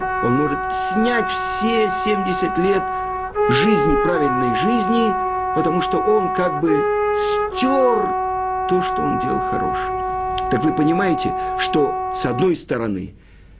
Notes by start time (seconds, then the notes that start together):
0.00 F#4
3.34 G#4
4.13 F#4
6.66 G#4
7.50 F#4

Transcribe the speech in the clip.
Он может снять все 70 лет жизни, правильной жизни, потому что он как бы стер то, что он делал хорошее. Так вы понимаете, что с одной стороны,